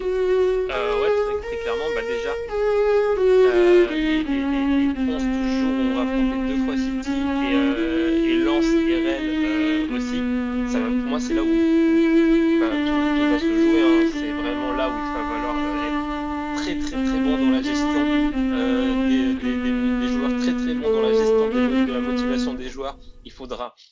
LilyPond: \new Staff \with { instrumentName = "viola" } { \time 4/4 \tempo 4 = 85 fis'4 gis'4 ais'4. gis'8~ | gis'8 fis'8 f'8 dis'8 cis'4 c'4~ | c'2 cis'4 e'4~ | e'4 dis'4 b2 |
e'2 d'4 e'4 | d'1 | c'4 d'4 c'4. b8~ | b4. a4 b16 c'16 b4 | }